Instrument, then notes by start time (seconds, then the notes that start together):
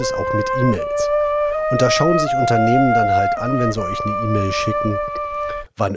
flute
0.00 C5
0.76 D5
1.51 D#5
2.25 F5
3.35 D#5
3.76 D5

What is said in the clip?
es auch mit E-Mails. Und da schauen sich Unternehmen dann halt an, wenn sie euch eine E-Mail schicken. Wann